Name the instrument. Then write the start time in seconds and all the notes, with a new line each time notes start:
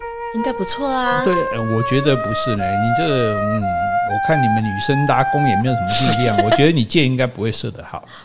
flute
0.00 A#4
1.04 C5
1.54 C#5
2.05 D#5
2.58 F5
3.07 D#5
3.60 F5
4.09 G5
4.62 G#5
5.11 G5
5.65 F5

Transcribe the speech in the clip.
应该不错啊。对，我觉得不是呢。你这嗯，我看你们女生拉弓也没有什么力量， 我觉得你箭应该不会射得好。